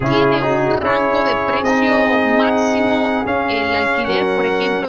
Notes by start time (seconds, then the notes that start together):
0.00 C#3 C#4 E4 G#4
0.41 D#4 F#4
0.79 C#4 E4 G#4 C#5
1.61 C4 D#5
1.67 D#4
2.43 F#5
3.24 C#4 F5
4.04 F#3 A#4 F#5